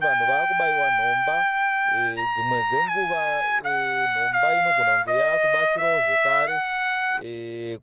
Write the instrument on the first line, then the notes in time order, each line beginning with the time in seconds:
trumpet
0.00 G5
2.16 A#5
2.88 G#5
3.64 F#5
4.32 F5
5.06 D#5
5.77 E5
6.47 F#5